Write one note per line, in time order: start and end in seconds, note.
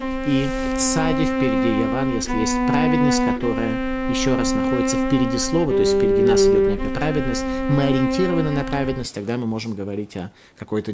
0.00 2.24 C4
2.27 3.40 B3
3.41 5.67 C4
5.68 6.78 G3
6.78 9.04 C4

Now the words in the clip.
и сади впереди Яван, если есть праведность, которая еще раз находится впереди слова, то есть впереди нас идет некая праведность, мы ориентированы на праведность, тогда мы можем говорить о какой-то